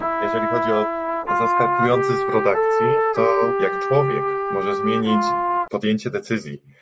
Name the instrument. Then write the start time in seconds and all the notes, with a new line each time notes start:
trombone
0.00 E4
1.27 F4
1.90 G4
2.53 A4
3.15 G4
5.05 F4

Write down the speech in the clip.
Jeżeli chodzi o zaskakujący zwrot akcji, to jak człowiek może zmienić podjęcie decyzji.